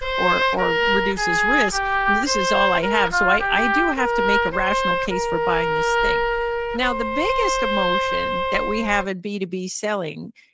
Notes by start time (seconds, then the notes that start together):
0.01 C5
0.57 A#4
1.17 G#4
1.71 G4
2.26 C5
2.81 A#4
3.11 F4
3.39 G4
3.96 A#4
4.52 C5
5.09 A#4
6.80 C5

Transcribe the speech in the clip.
or or reduces risk. This is all I have. So I I do have to make a rational case for buying this thing. Now the biggest emotion that we have in B2B selling